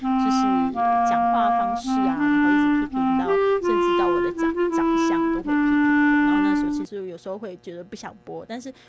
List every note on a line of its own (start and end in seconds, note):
0.00 0.72 C4
0.73 1.81 A#3
1.83 2.15 C4
2.15 2.87 D4
2.90 3.25 C4
3.25 3.60 G4
3.60 4.33 F4
4.34 4.52 E4
4.54 4.69 F4
4.69 5.41 E4
5.44 6.85 D4